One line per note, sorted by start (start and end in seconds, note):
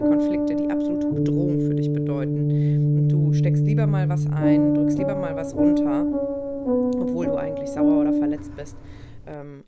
0.00 1.10 D4
1.10 4.40 D3
4.40 4.96 D4
4.97 5.53 C#4
5.56 6.11 D4
6.11 6.66 C#4
6.66 7.21 B3
7.22 7.76 C#4
7.76 8.32 D4